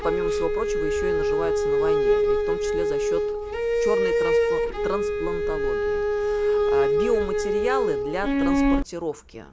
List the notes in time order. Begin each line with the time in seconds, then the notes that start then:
0.00 G#4
3.52 A#4
4.72 G#4
8.23 C#4